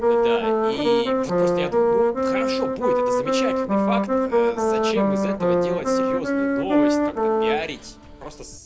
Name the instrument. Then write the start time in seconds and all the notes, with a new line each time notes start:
bassoon
0.00 A#3
0.40 A3
0.77 A#3 D4
1.04 C4
1.28 F3
1.70 A#3
2.13 C4
2.80 B3
3.24 C4
3.67 G3
4.07 C4
4.30 A#3
4.55 A3
4.94 G3
5.39 F3
5.83 C4
6.22 C#4
6.68 D4
7.15 A3